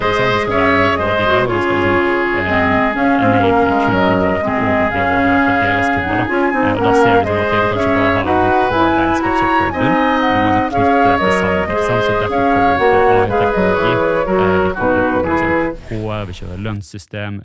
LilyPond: <<
  \new Staff \with { instrumentName = "flute" } { \time 4/4 \tempo 4 = 122 dis''4 e''4 dis''4 cis''4~ | cis''4 dis''4 f''2 | dis''2 f''2~ | f''16 fis''8 gis''4 fis''8 f''8 dis''4 e''16~ |
e''8. fis''4 gis''4 ais''4 gis''16~ | gis''8. fis''4 f''4 dis''4~ dis''16~ | dis''4 f''4 fis''4 f''8 dis''8 | cis''2 b'2 | }
  \new Staff \with { instrumentName = "oboe" } { \time 4/4 c''4 cis''4 c''4 gis'4~ | gis'2. ais'4~ | ais'4 gis'2.~ | gis'4.~ gis'16 ais'4 c''4 cis''16~ |
cis''8. b'2 cis''4 dis''16~ | dis''4.~ dis''16 cis''2 c''16~ | c''4 cis''2 b'4~ | b'4 ais'4 fis'4 gis'4 | }
  \new Staff \with { instrumentName = "clarinet" } { \time 4/4 gis'2~ gis'8 fis'8 f'4~ | f'4 c'4 cis'2~ | cis'4 c'4 cis'2~ | cis'16 dis'8 f'8 dis'8 cis'4 gis'4~ gis'16~ |
gis'8. fis'4 e'2 dis'16~ | dis'4.~ dis'16 gis'4 ais'4 gis'16~ | gis'2 fis'4 gis'4~ | gis'4 fis'4 dis'4 e'4 | }
  \new Staff \with { instrumentName = "bassoon" } { \time 4/4 gis4 cis'4 gis4 cis4~ | cis4 gis4 cis'8 c'8 ais8 gis8 | fis4 gis4 cis2~ | cis8. cis'8 c'8 ais4 gis4 cis'16~ |
cis'8. dis'4 e'4 fis'4 c'16~ | c'4.~ c'16 cis'4 fis4 gis16~ | gis4 cis'4 ais4 gis8 fis8 | e4 fis4 b,4 e4 | }
>>